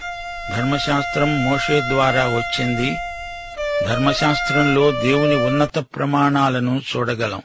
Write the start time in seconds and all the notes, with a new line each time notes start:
0.00 F5
3.56 D5
3.89 D#5
4.17 F5
4.78 D5